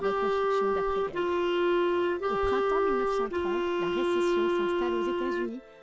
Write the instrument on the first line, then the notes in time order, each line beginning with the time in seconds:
clarinet
0.00 G4
1.13 F4
2.19 G4
3.30 F4